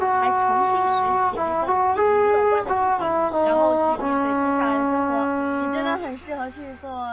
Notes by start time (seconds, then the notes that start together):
0.00 F#4
1.36 E4
1.67 F#4
1.96 G#4
2.68 F#4
2.99 E4
3.32 D#4
4.00 C#4